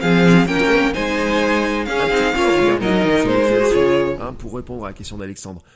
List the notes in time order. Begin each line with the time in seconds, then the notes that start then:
0.00 F3 C4 G#4 F5
0.46 A#3 C#4 A#4 G5
0.93 G#3 D#4 C5 G#5
1.84 C#4 G#4 F5
2.10 C4 D#4
2.35 A#3 F4 C#5
2.59 G#3
2.79 F#3 D#4 A#4 D#5
3.04 D#3
3.24 G#3 C5
3.48 F4 G#4
3.59 F#4
3.69 C#3 F4 C#5